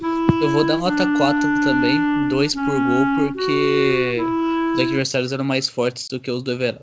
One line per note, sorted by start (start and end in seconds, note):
0.00 0.83 E4
0.83 2.50 D4
2.53 3.34 C#4
3.34 4.15 F#4
4.15 4.98 E4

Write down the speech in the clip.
Eu vou dar nota 4 também, 2 por gol, porque os adversários eram mais fortes do que os do Everaldo.